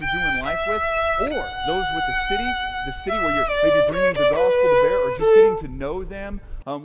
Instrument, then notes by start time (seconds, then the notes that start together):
violin
0.00 G5
0.45 E5
1.30 F#5
3.08 E5
3.47 D5
3.93 C#5
4.15 D5
4.36 B4
5.18 A4